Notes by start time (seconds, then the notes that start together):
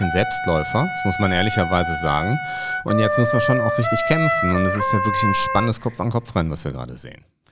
0.00 F#5
2.87 D5
3.83 E5
4.53 D5
4.78 C5